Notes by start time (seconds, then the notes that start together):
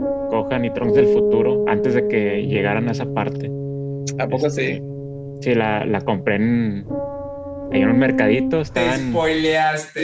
0.00 C#4
0.82 G#3
2.42 C#3
6.89 C#4
7.71 C4